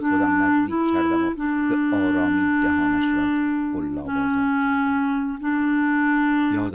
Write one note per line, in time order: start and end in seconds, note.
0.00 0.67 D4
0.67 1.35 E4
1.35 4.04 D4
4.04 5.38 C#4
5.40 6.71 D4